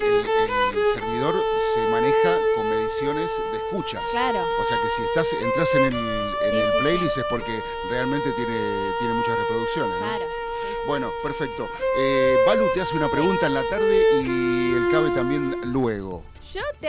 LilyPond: \new Staff \with { instrumentName = "violin" } { \time 4/4 \tempo 4 = 122 gis'8 a'8 b'8 gis'8 a'2~ | a'1 | ais'2. c''4 | d''2. ais'4~ |
ais'1~ | ais'1 | c''2 ais'2 | a'4 f'2. | }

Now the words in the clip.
el, el servidor se maneja con mediciones de escuchas. Claro. O sea que si estás entras en el, en Sí, el sí, playlist sí. es porque realmente tiene, tiene muchas reproducciones, ¿no? Claro. sí, sí. Bueno, perfecto. Eh, Balu te hace una pregunta en la tarde y el Cabe también luego. Yo te